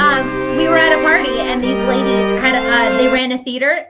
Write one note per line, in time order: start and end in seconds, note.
0.00 0.84 C3
0.00 1.60 G4
0.00 1.58 C5
0.06 1.63 D#4
0.84 1.61 C4
1.60 2.40 G3
1.60 2.42 G4
1.60 2.39 A#4
1.60 2.41 D#5
2.40 3.18 A3
2.40 3.18 C4
2.40 3.18 C5
2.40 3.18 F5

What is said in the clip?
Um, we were at a party and these ladies had uh they ran a theater